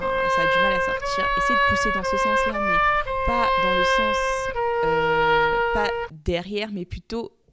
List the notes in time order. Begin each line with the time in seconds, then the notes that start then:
0.00 C5
1.00 C#5
2.02 C5
2.52 D5
3.05 C5
4.54 A#4